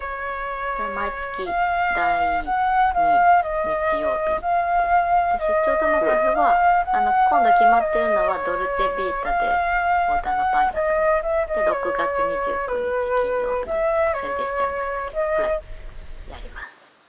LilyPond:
\new Staff \with { instrumentName = "flute" } { \time 4/4 \tempo 4 = 123 cis''2. f''4~ | f''4 fis''4 f''4 dis''4~ | dis''4 f''2 dis''4~ | dis''4 f''4 fis''4 f''4 |
dis''4 cis''2 f''4~ | f''4 fis''4 dis''4 e''8 dis''8 | cis''2 b'2 | e''4 cis''2 dis''4 | }